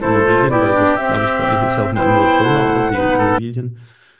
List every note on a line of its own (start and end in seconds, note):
0.00 0.48 A3
0.00 0.24 E4
0.00 0.49 A4
0.00 0.49 C5
0.24 0.48 F4
0.48 0.97 B3
0.48 0.72 E4
0.48 1.94 G4
0.48 0.96 D5
0.72 0.96 D4
0.96 1.95 C4
0.96 1.97 C4
0.96 1.94 E5
1.94 2.43 B3
1.94 2.93 E4
1.94 2.92 C5
1.94 2.42 G5
2.42 2.92 A3
2.42 3.39 F#5
2.93 3.39 B3
2.93 3.39 D#4
2.93 3.17 B4
3.18 3.39 A4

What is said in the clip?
Immobilien, weil das, glaube ich, bei euch ist ja auch eine andere Firma, oder? Die Immobilienfirma